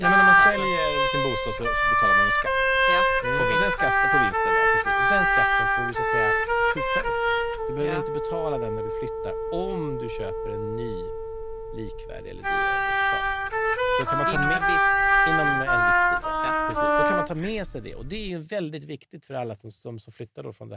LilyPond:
\new Staff \with { instrumentName = "oboe" } { \time 4/4 \tempo 4 = 111 g'4 c''2 d''4~ | d''8 c''4. b'4 g'4 | a'4 g'2 a'4 | ais'8 c''8 ais'4 a'2~ |
a'1~ | a'2. g'4~ | g'4 a'8 b'8 e'8 fis'8 g'4~ | g'4 f'4 dis'4 d'4 | }